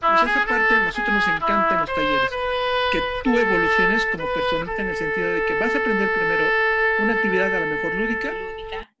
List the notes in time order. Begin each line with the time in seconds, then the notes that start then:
0.02 E4
0.25 G#4
0.45 A4
0.94 G#4
1.40 E4
1.87 C5
2.30 B4
3.25 A4
4.18 B4
4.66 A4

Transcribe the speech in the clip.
o sea, esa parte a nosotros nos encanta en los talleres, que tú evoluciones como personita en el sentido de que vas a aprender primero una actividad a lo mejor lúdica, Lúdica.